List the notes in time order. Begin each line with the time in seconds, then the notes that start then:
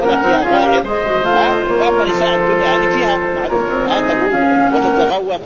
0.00 A#3 C#4 A#4 F#5
0.22 C4 D#4
0.40 C#4 F4 G#4 F5
0.59 G4 A#4
0.83 G#3 G#4 C5 D#5
1.05 F#4
1.22 A3 F4 F5
1.43 D#5
1.67 A#3 C#5
1.87 A#4
2.05 F3 A4 C5
3.48 A#3 A#4 C#5
3.68 C4
3.88 D#4 G#4 D#5
4.29 C#4 F5
4.70 A#3 A#4 F#5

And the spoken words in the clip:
ولا فيها غائط ها؟ وأما نساء الدنيا هذه فيها معروف ها؟ تقول وتتغوط